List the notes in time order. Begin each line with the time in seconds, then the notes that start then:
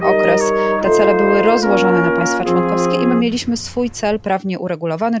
0.00 G3 D#4 A#4 D#5
0.40 C#5
0.81 A3 F4 C5
1.62 A#3 C#4 A#4
2.43 F3 C4 G#4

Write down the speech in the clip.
okres te cele były rozłożone na państwa członkowskie i my mieliśmy swój cel prawnie uregulowany,